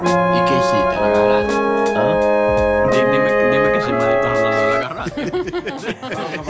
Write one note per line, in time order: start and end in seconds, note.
0.00 0.48 F3
0.00 0.95 F4
0.00 0.96 C#5
0.00 2.87 G#5
0.51 0.98 F#3
0.95 3.87 G#3
0.95 1.43 D#4
0.95 1.44 C5
1.43 1.92 C#4
1.43 1.95 A#4
1.95 2.91 D#4
1.95 3.84 C5
2.87 4.83 G#4
2.87 3.84 D#5
3.84 4.83 C#4
3.84 4.81 C#5
3.90 4.83 E5